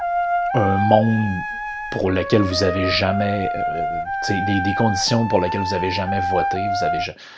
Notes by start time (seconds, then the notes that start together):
0.00 F5
0.49 G5
0.99 G#5
2.03 C#5
2.50 D#5
3.03 F5
4.04 G5
5.06 A5
6.05 G5
6.54 F5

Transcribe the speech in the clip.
un monde pour lequel vous avez jamais, euh, des, des conditions pour lesquelles vous avez jamais voté, vous avez